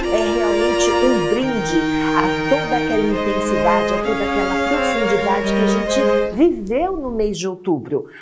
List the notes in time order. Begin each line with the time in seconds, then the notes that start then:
0.00 A#3 F4 D5 A#5
1.41 D#3 D#4 A#4 G5
3.10 G#3 C5 D#5
3.59 G#4
4.03 C#4 C#5 F5
4.73 C4
4.95 A#3 A#4
5.20 G#3
5.42 G3 D#5
5.85 G#3 G#4 C5